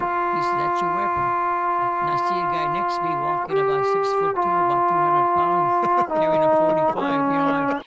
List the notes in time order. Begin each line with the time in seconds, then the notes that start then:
0.00 F4
3.49 G4
4.35 F4
6.08 D#4
6.99 C#4